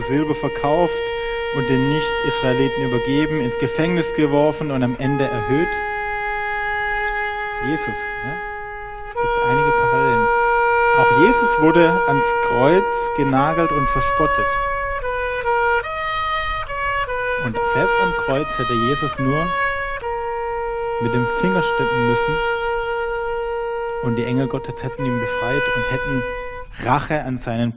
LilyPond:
\new Staff \with { instrumentName = "oboe" } { \time 4/4 \tempo 4 = 72 ais'1~ | ais'2 gis'2~ | gis'2. ais'4~ | ais'1 |
cis''2 b'8 ais'8 dis''4 | cis''8 b'8 ais'4 dis''4 cis''4 | ais'1~ | ais'2 b'2 | }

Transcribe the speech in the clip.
Silber verkauft und den Nicht-Israeliten übergeben, ins Gefängnis geworfen und am Ende erhöht. Jesus, ja, gibt es einige Parallelen. Auch Jesus wurde ans Kreuz genagelt und verspottet. Und selbst am Kreuz hätte Jesus nur mit dem Finger stippen müssen und die Engel Gottes hätten ihn befreit und hätten Rache an seinen